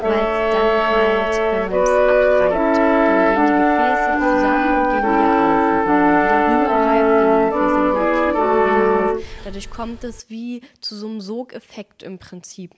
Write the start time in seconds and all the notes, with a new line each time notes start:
0.00 A3 A4 C#5 E5
1.69 B3 F#4 B4 D5
2.49 C#4 E4 A4 E5
3.35 D4 F#5
4.18 B3 B4 G5
5.00 C#4 E4 A4
5.84 D4 F#5
6.68 A3 C#4 E5
7.50 B3 D4 D5
7.93 E4 G#4
8.33 A3 F#4 A4